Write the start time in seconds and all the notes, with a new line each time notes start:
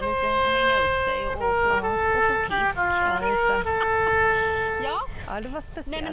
0.00 C5
1.39 A#4
1.82 A4
2.50 G4
2.76 F4
3.21 A#4
3.64 A4